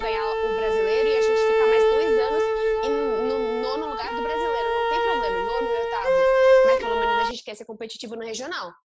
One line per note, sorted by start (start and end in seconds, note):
0.00 4.03 A4
4.06 6.04 A#4
6.04 6.79 C5
6.81 7.31 A#4